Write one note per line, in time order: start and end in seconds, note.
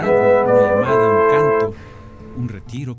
0.00 0.85 G#3
0.00 0.86 B3
0.00 0.87 B4
0.00 0.44 E5
0.46 0.84 D5
0.84 1.71 A3
0.84 1.71 E4
0.84 1.73 A4
0.84 1.69 C5